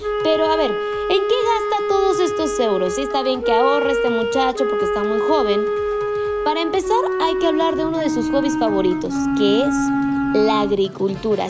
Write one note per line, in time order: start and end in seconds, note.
0.00 3.40 G#4
3.40 4.53 A#4
4.54 6.79 G#4
6.79 7.92 F#4
7.92 9.05 D#4
9.05 10.74 C#4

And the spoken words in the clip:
Pero a ver, ¿en qué gasta todos estos euros? Sí está bien que ahorre este muchacho porque está muy joven. Para empezar, hay que hablar de uno de sus hobbies favoritos, que es la agricultura.